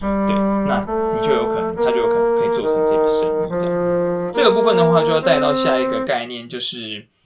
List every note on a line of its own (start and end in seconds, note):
0.01 0.86 G3
0.86 1.73 A3
1.76 2.61 A#3
2.61 3.48 D#3
3.49 4.33 F3
4.33 5.20 A#3
5.21 6.07 C4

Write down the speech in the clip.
对，那你就有可能，他就有可能可以做成这笔生意这样子。嗯、这个部分的话，就要带到下一个概念，就是